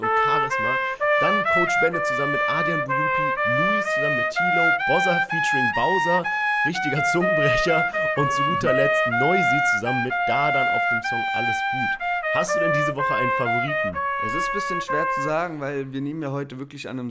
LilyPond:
\new Staff \with { instrumentName = "trumpet" } { \time 4/4 \tempo 4 = 125 a'4 c''4 d''4 e''8 f''8 | d''2 c''4 d''4 | dis''4 f''4 g''4 gis''4 | ais''4 gis''4 fis''8 f''8 dis''4 |
f''8 dis''8 cis''4 dis''4 f''4~ | f''8 g''8 f''2 g''4~ | g''4 f''8 dis''8 d''4 c''4 | f''8 dis''8 cis''2 c''4 | }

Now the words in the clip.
und Charisma. Dann Coach Bennett zusammen mit Adrian Buyupi, Luis zusammen mit Tilo, Bozza featuring Bowser, richtiger Zungenbrecher und zu guter Letzt Noisy zusammen mit Dadan auf dem Song Alles gut. Hast du denn diese Woche einen Favoriten? Es ist ein bisschen schwer zu sagen, weil wir nehmen ja heute wirklich an einem